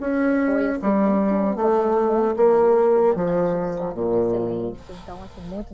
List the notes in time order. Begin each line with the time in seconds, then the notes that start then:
0.00 C#4
0.81 G3
1.56 A3
2.36 A#3
3.15 F3
3.94 A#2